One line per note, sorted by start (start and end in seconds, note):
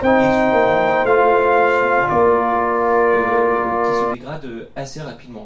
0.00 0.52 C4
0.00 1.07 D#4
0.00 2.07 C5
0.00 1.05 G5
0.52 1.04 A#3
1.04 2.07 A3
1.04 4.15 F4
1.04 2.09 F5
2.09 4.15 A#3
2.09 4.15 A#4
2.09 4.15 D5